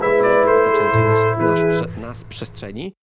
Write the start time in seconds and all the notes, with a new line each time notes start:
0.00 G#3 E4 B4 E5
0.22 D5
0.45 A3 C5
0.69 G#4
0.91 A2 A4
1.36 E3 G#4 B4